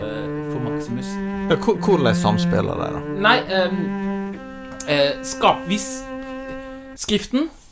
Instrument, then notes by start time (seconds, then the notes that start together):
cello
0.00 D3
0.87 G3
1.76 F3
2.63 D3
3.46 G3
4.36 C4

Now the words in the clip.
eh, for Maximus. Ja, Hvordan samspiller de, da? Nei ehm, eh, skap, Hvis Skriften